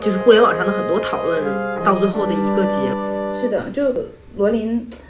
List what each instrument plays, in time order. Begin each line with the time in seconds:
0.00 double bass G#3, trombone G#4, horn C5, clarinet D#5
1.40 double bass G3, clarinet F5
1.77 double bass F3, clarinet D#5
2.12 double bass G3, trombone D4, horn B4, clarinet D5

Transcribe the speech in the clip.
就是互联网上的很多讨论到最后的一个结。是的，就罗琳